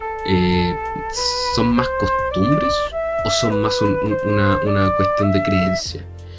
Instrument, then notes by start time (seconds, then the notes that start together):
flute
0.00 A4
1.15 B4
1.76 C5
2.30 D5
2.91 E5
3.49 B4
4.09 C5
4.65 D5
5.22 E5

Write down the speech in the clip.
eh, ¿Son más costumbres o son más un- un- una, una cuestión de creencia?